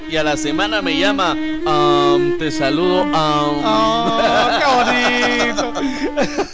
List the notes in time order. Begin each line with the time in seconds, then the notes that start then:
0.00 D#4
0.79 C#4
1.20 D#4
1.60 F4
2.38 D#4
2.80 D4
3.21 D#4
4.04 D4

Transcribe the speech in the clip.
y a la semana me llama, "Am, te saludo. am". Oh, qué bonito.